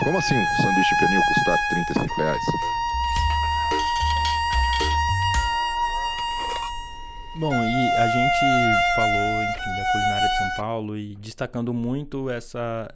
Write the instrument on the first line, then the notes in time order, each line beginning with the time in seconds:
violin
0.00 G#5
2.08 A#5
7.50 F5
9.57 F#5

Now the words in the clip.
Como assim um sanduíche de pernil custar 35 reais? Bom, e a gente falou, enfim, da culinária de São Paulo e destacando muito essa,